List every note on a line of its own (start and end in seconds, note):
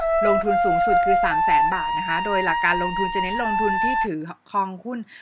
0.00 0.43 E5
0.44 1.30 F5
1.30 1.71 A5
1.71 3.41 A#5
3.41 4.06 A5